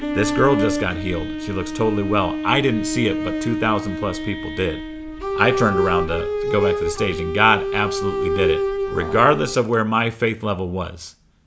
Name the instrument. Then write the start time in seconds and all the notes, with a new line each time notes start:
viola
0.00 D4
0.88 D#4
5.21 G4
6.08 G#4
6.96 G4